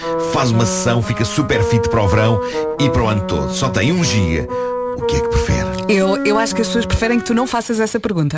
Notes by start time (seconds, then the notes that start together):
0.00 E3
0.51 F#3
1.00 G#3
1.51 A#3
2.02 B3
2.51 D#3
2.75 E3
3.02 F#3
3.98 B2
4.47 B3
4.99 A#3
5.47 F#3
6.01 C#4
6.49 F#3
7.00 F#4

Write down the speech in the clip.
faz uma sessão, fica super fit para o verão e para o ano todo. Só tem um giga. O que é que prefere? Eu, eu acho que as pessoas preferem que tu não faças essa pergunta.